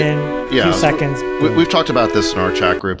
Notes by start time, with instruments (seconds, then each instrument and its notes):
0.00 cello B3, viola D4, violin F#4 B4
0.47 cello C#4, viola E4
0.94 cello D4, viola F#4
1.86 viola E4, cello E4, violin G#4
2.33 cello D4, viola F#4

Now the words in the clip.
in yeah few seconds we, have talked about this in our chat group.